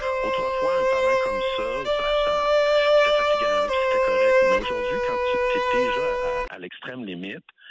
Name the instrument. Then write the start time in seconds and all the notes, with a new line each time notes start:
violin
0.00 C5
1.85 D5
3.68 C5
4.62 B4